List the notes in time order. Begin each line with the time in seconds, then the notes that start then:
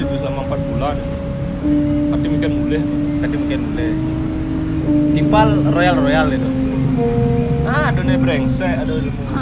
0.00 C#4
1.61 D4
3.74 D#4
4.84 D4
5.88 C4
6.95 A#3
8.03 C4